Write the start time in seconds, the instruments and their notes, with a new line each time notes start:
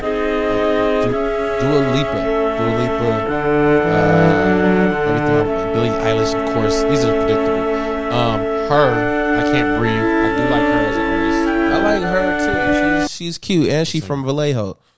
0.00 cello C4, viola D#4, clarinet G#4 D#5
1.11 viola C#4, cello C#4, clarinet E5
2.16 cello A3, clarinet A4
3.27 cello D3, viola D4, clarinet F#5
3.83 cello E3
4.36 cello F#3
4.90 cello D3
5.45 cello A3, viola C#4, clarinet E5
8.71 cello D4, viola D4, clarinet F#5
9.82 cello C#4, viola E4, clarinet A5
10.34 viola D4
10.93 viola E4
11.45 clarinet G5
11.99 cello D4, viola D4, clarinet F#5
12.54 clarinet B4